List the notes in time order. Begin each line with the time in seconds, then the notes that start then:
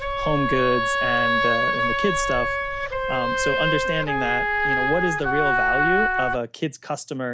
0.00 C#5
2.91 C5
4.06 G#4
5.23 F#4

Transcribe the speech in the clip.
home goods, and uh, and the kids stuff. Um, so understanding that you know what is the real value of a kids customer